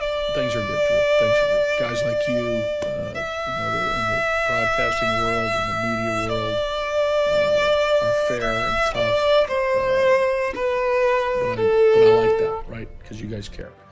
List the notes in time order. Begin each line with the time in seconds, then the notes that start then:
0.00 D5
3.14 E5
6.29 D5
8.41 E5
8.94 D5
9.48 C5
10.55 B4
11.56 A4